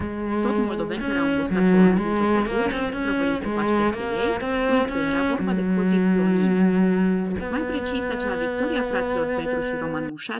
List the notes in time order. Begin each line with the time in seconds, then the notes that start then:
0.00 G#3
1.00 C#4
1.50 F#3
1.97 G#3
2.46 A#3
2.72 C4
2.93 C#4
3.44 G#3
3.93 A#3
4.40 C4
4.88 C#4
5.39 F#3
7.40 B3